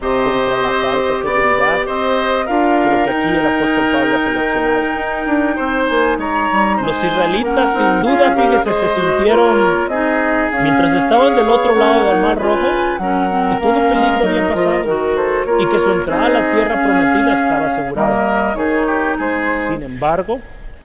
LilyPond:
<<
  \new Staff \with { instrumentName = "flute" } { \time 4/4 \tempo 4 = 97 dis''2 d''4 dis''4 | f''4 g''2.~ | g''4. gis''8 ais''4 gis''4 | fis''4 f''4 dis''4 cis''4 |
dis''4 f''2 fis''4 | gis''4 fis''4 f''4 dis''4 | ais'8 c''8 cis''4 dis''4 f''4~ | f''4 dis''4 cis''4 c''4 | }
  \new Staff \with { instrumentName = "oboe" } { \time 4/4 c''2 d''4 c''4 | ais'1~ | ais'4 c''4 cis''4 c''4 | ais'4 gis'8 ais'8 c''4 ais'4 |
gis'2 cis''2 | b'4 ais'2.~ | ais'8 a'8 ais'4 gis'2~ | gis'4 ais'4 gis'8 g'8 gis'4 | }
  \new Staff \with { instrumentName = "clarinet" } { \time 4/4 g'1 | f'4 dis'2.~ | dis'1 | cis'8 dis'8 f'8 g'8 gis'8 fis'8 f'4 |
dis'4 cis'4 gis'4 cis'8 dis'8 | f'4 cis'8 c'8 cis'4 dis'8 f'8 | fis'4 f'4 dis'4 cis'4~ | cis'4 ais4 dis'2 | }
  \new Staff \with { instrumentName = "bassoon" } { \time 4/4 c4 c'4 b4 c'4 | d'4 dis'2 dis4 | dis'8 d'8 c'8 ais8 gis8 g8 gis4 | ais8 c'8 cis'4 gis4 ais4 |
c'4 cis'4. b8 ais4 | cis4 fis4 ais8 gis8 fis8 f8 | dis4 ais4 c'4 cis'4~ | cis'4 g4 dis4 gis4 | }
>>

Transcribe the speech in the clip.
contra la falsa seguridad que lo que aquí el apóstol Pablo ha seleccionado. Los israelitas sin duda, fíjese, se sintieron, mientras estaban del otro lado del mar rojo, que todo peligro había pasado y que su entrada a la tierra prometida estaba asegurada. Sin embargo,